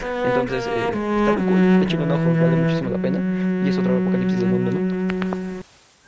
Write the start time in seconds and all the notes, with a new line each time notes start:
0.00 B3
0.48 A#3
0.93 G#3
1.38 F#3
1.88 E3
2.83 F#3